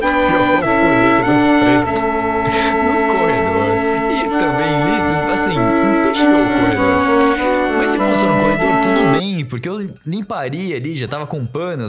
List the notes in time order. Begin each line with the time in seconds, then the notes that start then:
0.00 B3 D4 B4 G5
0.61 C#4 E4 A4 E5
1.22 D4 F#5
1.84 A3 C#4 E5
4.28 D4 F#5
5.53 C#4 E4 E5
6.13 D4 F#5
6.46 C#4
6.74 B3 C#4 C#5
7.06 A#3
7.35 B3 D4 F#4
7.67 A3
7.96 G3 B4 E5
8.56 C#4 A4
8.62 A3
8.92 G4